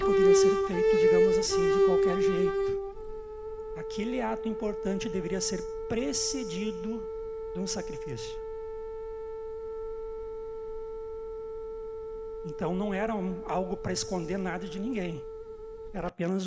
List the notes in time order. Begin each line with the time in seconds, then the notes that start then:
0.00 G4
0.73 A4
1.49 G4
2.92 A4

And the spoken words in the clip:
poderia ser feito, digamos assim, de qualquer jeito. Aquele ato importante deveria ser precedido de um sacrifício. Então não era algo para esconder nada de ninguém. Era apenas